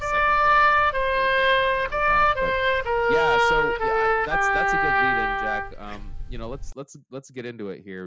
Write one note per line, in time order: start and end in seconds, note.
0.00 0.93 D5
0.93 1.88 C5
1.90 2.35 D5
2.35 2.83 C5
2.85 3.79 A#4
3.79 4.27 A4
4.30 5.73 G4